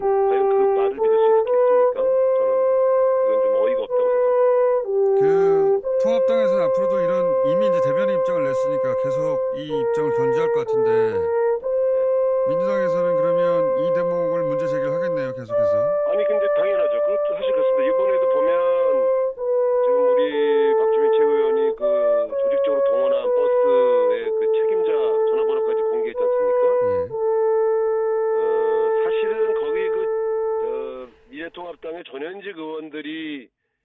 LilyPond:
\new Staff \with { instrumentName = "horn" } { \time 4/4 \tempo 4 = 62 g'4 a'8 b'8 c''2 | b'4 g'4 c''2~ | c''2 ais'4 a'8 ais'8 | c''1 |
d''2 c''2 | b'4 a'4. d''8 cis''4 | b'4 a'2 b'4 | a'1 | }